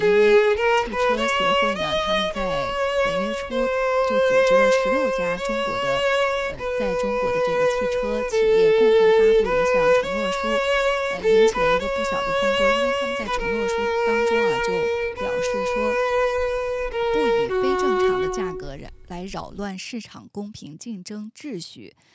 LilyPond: \new Staff \with { instrumentName = "violin" } { \time 4/4 \tempo 4 = 103 gis'4 ais'8 b'8 cis''4 dis''4 | cis''2 c''2~ | c''4~ c''16 cis''2 b'8.~ | b'2~ b'16 a'4.~ a'16~ |
a'16 b'4 cis''2 a'8 b'16~ | b'16 cis''2~ cis''8 b'16 ais'4~ | ais'2 b'2~ | b'4 ais'4 fis'2 | }